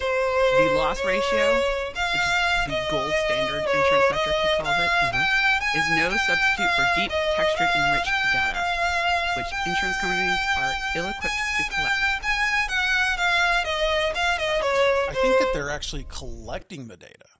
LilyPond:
\new Staff \with { instrumentName = "violin" } { \time 4/4 \tempo 4 = 123 c''2 cis''2 | f''4. dis''2 cis''8~ | cis''8 dis''4 f''4 g''4 gis''8~ | gis''8 g''4 f''4 dis''4 f''8~ |
f''8 g''4 f''2 g''8~ | g''2. gis''4 | g''4 gis''4 fis''4 f''4 | dis''4 f''8 dis''8 cis''4 c''4 | }